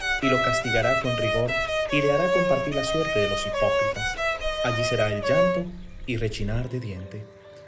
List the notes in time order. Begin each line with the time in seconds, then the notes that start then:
0.00 F#5
0.22 E5
0.63 F#5
0.82 E5
1.04 D#5
1.48 E5
1.67 D#5
1.89 C#5
2.71 D#5
3.53 C#5
3.95 F#5
4.17 E5
4.40 D#5
5.22 C#5